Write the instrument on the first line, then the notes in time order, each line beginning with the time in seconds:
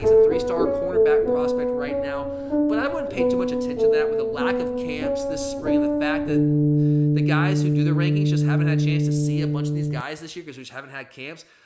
tuba
0.02 A3
0.30 B3
0.63 C#4
0.93 A3
1.25 B3
1.87 C#4
2.50 D4
2.81 C#4
3.16 B3
3.76 A3
4.37 B3
5.01 C#4
5.65 D4
6.26 D3